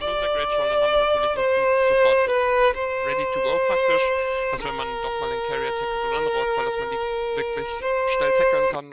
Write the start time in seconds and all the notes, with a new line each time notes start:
0.00 D5
1.36 C5
2.27 B4
2.74 C5
4.59 A#4
7.81 C5